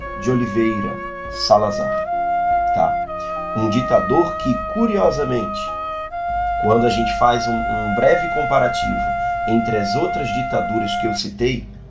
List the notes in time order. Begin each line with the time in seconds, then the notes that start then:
0.00 C#5
1.53 D#5
2.04 F5
3.06 D#5
6.10 F5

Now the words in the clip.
de Oliveira Salazar, tá? Um ditador que, curiosamente, quando a gente faz um, um breve comparativo entre as outras ditaduras que eu citei,